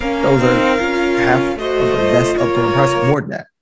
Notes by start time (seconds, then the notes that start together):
0.00 A#3 C#4 A#4 F5
0.39 C4 D#4
0.78 C#4 F4
1.55 A3 F#4 C5 D#5
1.98 F4
2.37 A#3 A#4 C#5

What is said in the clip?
those are half of the best upcoming prospects. More than that,